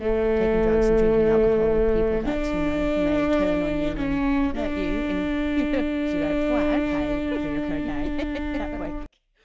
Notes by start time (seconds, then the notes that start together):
0.00 A3
2.25 D4
3.96 C#4
4.55 D4